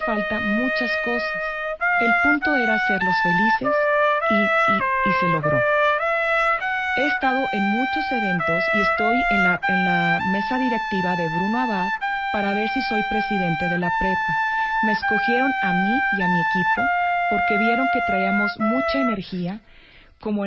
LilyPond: \new Staff \with { instrumentName = "trumpet" } { \time 4/4 \tempo 4 = 100 dis''2. f''4 | fis''4 a''4 d''4 e''4 | c''4 d''4 e''4 fis''4 | g''2 e''4 f''4 |
g''4 a''2. | g''2. a''4~ | a''4 g''2 a''4 | f''2. e''4 | }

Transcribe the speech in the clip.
falta muchas cosas. El punto era hacerlos felices y, y, se logró. He estado en muchos eventos y estoy en la, en la mesa directiva de Bruno Abad para ver si soy presidente de la prepa. Me escogieron a mí y a mi equipo porque vieron que traíamos mucha energía, como